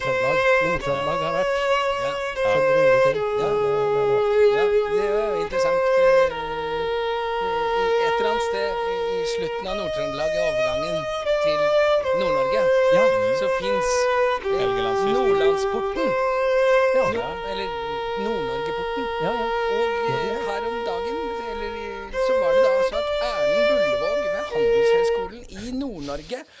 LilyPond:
\new Staff \with { instrumentName = "violin" } { \time 4/4 \tempo 4 = 76 c''4 cis''2 c''4 | gis'2. c''4 | ais'1~ | ais'16 dis''2 d''4 c''8.~ |
c''4~ c''16 b'4 g'4.~ g'16~ | g'16 c''4. ais'2~ ais'16~ | ais'1 | c''4 d''2 ais'4 | }